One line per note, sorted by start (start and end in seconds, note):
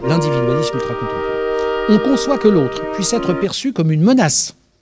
0.00 0.69 A#3
0.00 0.69 F4
0.00 3.45 A#4
0.00 0.71 D5
0.69 2.75 D#3
0.69 3.10 G4
0.69 3.45 D#5
2.75 3.10 D#4
3.11 3.45 C#4
3.11 3.45 F4